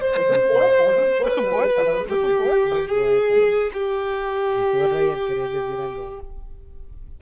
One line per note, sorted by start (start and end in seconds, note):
0.00 1.23 C5
1.23 2.05 B4
2.08 2.88 G4
2.88 3.70 G#4
3.73 6.20 G4